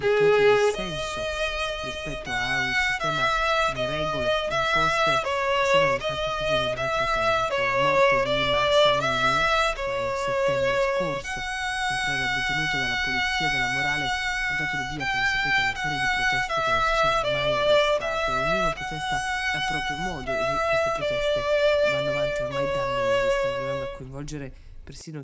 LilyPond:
\new Staff \with { instrumentName = "violin" } { \time 4/4 \tempo 4 = 80 gis'4 dis''2 fis''4 | e''4 dis''4 e''4 cis''4 | dis''4 e''4 cis''4 d''4 | e''4 cis''2 fis''4~ |
fis''1 | g''4 fis''4 e''4 d''4 | e''4 fis''2 e''4 | d''2 cis''2 | }